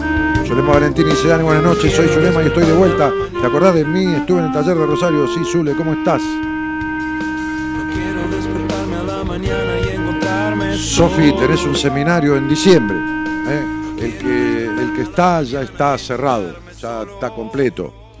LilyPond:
\new Staff \with { instrumentName = "clarinet" } { \time 4/4 \tempo 4 = 127 dis'4 f'4 g'4 gis'4 | ais'4. gis'8 g'4 f'4 | dis'8 d'8 c'4 f'2 | dis'1~ |
dis'1 | ais'4 dis'2 cis'8 dis'8 | f'4 ais4 dis'2~ | dis'2 d'4 dis'4 | }